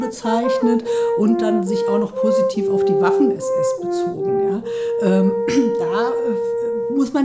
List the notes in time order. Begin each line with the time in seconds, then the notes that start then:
0.00 A4
0.22 A#4
0.42 C5
0.61 A4
0.85 A#4
1.25 F4
1.66 A#4
2.12 C5
2.53 G4
3.38 C5
3.78 F4
4.15 G4
4.62 A#4